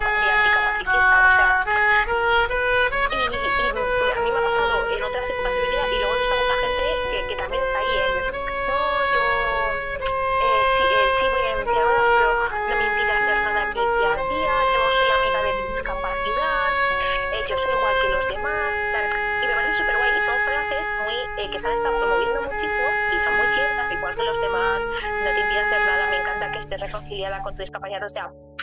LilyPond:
\new Staff \with { instrumentName = "oboe" } { \time 4/4 \tempo 4 = 72 gis'4 fis'4 gis'8 ais'8 b'8 cis''16 dis''16 | cis''8 b'8 ais'4 b'2~ | b'4 c''4 cis''2 | c''2 ais'4 gis'4~ |
gis'8 ais'8 c''2 cis''4~ | cis''4 c''4 gis'2~ | gis'2 ais'4 gis'4~ | gis'4 ais'4 gis'2 | }